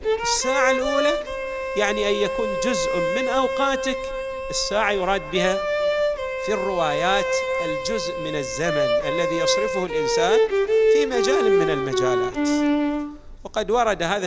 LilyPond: \new Staff \with { instrumentName = "violin" } { \time 4/4 \tempo 4 = 146 a'8 ais'8 c''4 d''4 c''4~ | c''1~ | c''1~ | c''4 d''2 c''4~ |
c''1~ | c''4 d''4 c''2 | ais'4 a'8 g'8 a'4 g'4~ | g'4 fis'4 d'2 | }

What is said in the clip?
الساعة الأولى يعني أن يكون جزء من أوقاتك الساعة يراد بها في الروايات الجزء من الزمن الذي يصرفه الإنسان في مجال من المجالات. وقد ورد هذا